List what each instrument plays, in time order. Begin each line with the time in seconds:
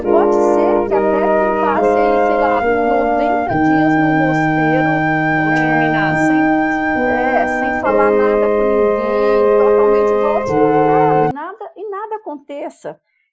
0.00 tuba G#3, horn D4, saxophone F4, flute A#4
0.87 tuba G3, horn D#4, saxophone A#4, flute D#5
1.74 tuba G#3, saxophone C5, flute F5
2.61 tuba A#3, horn D4, saxophone A#4
3.48 tuba D#3, horn D#4, flute G5
6.11 tuba D#4
6.95 tuba B3
7.82 tuba G#3, saxophone C5, flute D#5
8.74 horn G#4
10.46 tuba D#3, horn A4, flute F#5